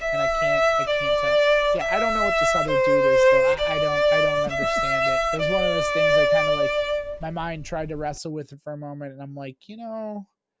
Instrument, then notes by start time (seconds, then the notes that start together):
violin
0.00 E5
0.87 D5
1.80 E5
2.67 C5
3.58 D5
4.49 E5
5.38 D5